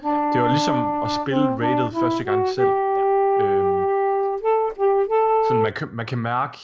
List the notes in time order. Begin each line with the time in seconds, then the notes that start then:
0.00 D4
1.27 C4
1.58 D4
1.90 E4
2.23 F#4
2.54 G4
4.40 A4
4.76 G4
5.06 A4